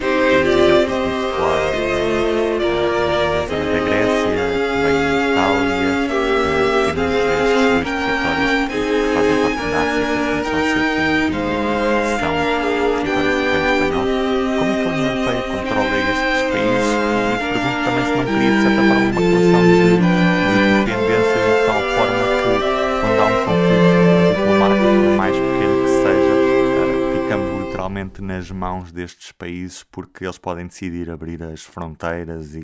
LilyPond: <<
  \new Staff \with { instrumentName = "violin" } { \time 4/4 \tempo 4 = 69 c''8 d''8 dis''2 d''4 | dis''4 f''2 e''4 | f''4 g''4 gis''2 | g''4 f''2 g''4 |
dis''2 g''4 f''4~ | f''4 g''4 a''4 g''4 | f''2 e''4 d''4~ | d''4 c''2. | }
  \new Staff \with { instrumentName = "violin" } { \time 4/4 g'4 c''2 ais'4 | gis'2. g'4 | gis'4 ais'4 gis'4 ais'4~ | ais'4 c''4 ais'8 gis'8 g'4~ |
g'2 c''2 | ais'2 a'4 b'4 | c''4 d''4. c''4. | b'4 g'2. | }
  \new Staff \with { instrumentName = "viola" } { \time 4/4 dis'8 f'8 g'4 f'2 | dis'4 cis'2 ais4 | c'4 cis'4 dis'4 ais4 | dis'2 d'2 |
c'2 dis'2 | d'4 e'4 f'4 d'4 | a'4 g'4. a'16 ais'16 a'4 | g'8 f'8 e'2. | }
  \new Staff \with { instrumentName = "cello" } { \time 4/4 c'4. ais8 a4 ais4 | c'4 cis'2. | c'4 ais4 c'4 d'4 | dis'4 gis4 ais4 b4 |
c'2. gis4 | ais4 g4 f4. g8 | a4 b4 c'4 f4 | g4 c2. | }
>>